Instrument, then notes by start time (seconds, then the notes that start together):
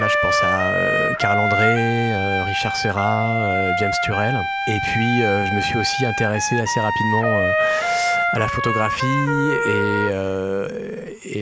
trumpet
0.00 D5
0.57 D#5
1.19 F5
1.75 G5
2.96 F5
4.11 G5
6.33 G#5
6.64 A#5
7.22 D#5
7.81 F5
8.37 C#5
8.99 C5
9.26 A#4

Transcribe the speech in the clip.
là, je pense à Carl André, Richard Serra, James Turrell. Et puis, je me suis aussi intéressé assez rapidement à la photographie et, et